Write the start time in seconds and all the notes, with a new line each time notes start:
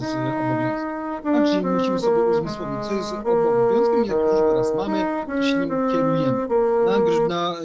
0.00 D#4
1.23 D4
1.62 C4
2.00 A#3
2.44 G#3
3.24 A#3
4.08 D#3
4.85 D#4
5.26 C#4
5.68 C4
6.48 A#3